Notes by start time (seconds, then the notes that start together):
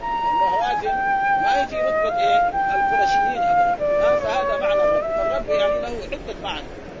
0.00 A#5
0.60 G#5
0.84 G5
1.69 D#5
2.09 F5
2.51 G5
3.34 F5
3.78 D5
4.19 C#5
4.61 D5
5.01 E5
5.47 D5